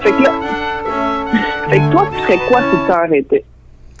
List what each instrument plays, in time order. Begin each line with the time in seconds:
0.00 double bass C#4, saxophone E4 A4, oboe E5
0.40 double bass D4, saxophone D4, oboe F#5
0.84 saxophone A3, double bass C#4, oboe E5
1.25 double bass D4, saxophone D4, oboe F#5
1.67 double bass D3, saxophone A3, oboe G#5
1.89 oboe C#5
2.11 double bass D#4, saxophone F#4, oboe A5
2.37 saxophone B4
2.50 double bass C#4, saxophone E4 C#5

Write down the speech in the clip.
Fait que là, fait que toi, tu ferais quoi si le temps arrêtait?